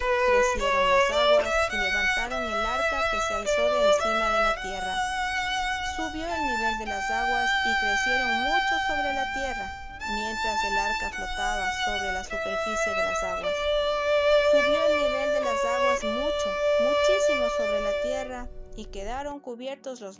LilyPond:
\new Staff \with { instrumentName = "violin" } { \time 4/4 \tempo 4 = 105 b'4 cis''4 d''8 e''8 fis''4 | e''2 d''4 e''4 | fis''2. a''4 | g''1~ |
g''4. a''2 fis''8~ | fis''4. e''2 d''8~ | d''2. cis''4 | d''1 | }